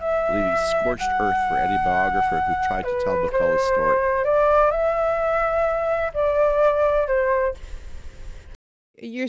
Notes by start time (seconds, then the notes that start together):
0.00 E5
0.98 F#5
2.83 B4
3.32 C5
4.24 D5
4.71 E5
6.13 D5
7.07 C5